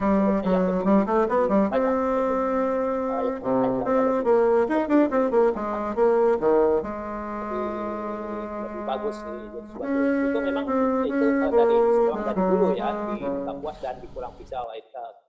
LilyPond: \new Staff \with { instrumentName = "bassoon" } { \time 4/4 \tempo 4 = 141 g4 fis4 g8 a8 b8 g8 | c'1 | c4 c'4 ais4 dis'8 d'8 | c'8 ais8 gis4 ais4 dis4 |
gis1~ | gis2. cis'4~ | cis'4 c'4 cis'4 ais4~ | ais8 gis8 fis4 gis4 cis4 | }